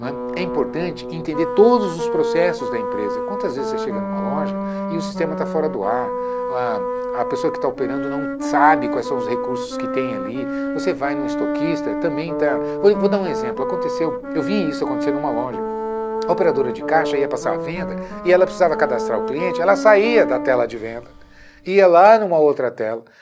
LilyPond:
\new Staff \with { instrumentName = "bassoon" } { \time 4/4 \tempo 4 = 93 b,2 b4 ais4 | b4. a8 g2 | fis4 b2. | cis'4 d'4 b4 c'4 |
cis'4 d'2 d4 | g8 a8 b4 cis'4 d'4 | a2 d4 e8 fis8 | gis4 a4 b8 cis'8 d'4 | }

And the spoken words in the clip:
É? é? importante entender todos os processos da empresa. Quantas vezes você chega numa loja e o sistema está fora do ar, a, a pessoa que está operando não sabe quais são os recursos que tem ali. Você vai num estoquista, também está. Vou, vou dar um exemplo. Aconteceu, eu vi isso acontecer numa loja. A operadora de caixa ia passar a venda e ela precisava cadastrar o cliente, ela saía da tela de venda ia lá numa outra tela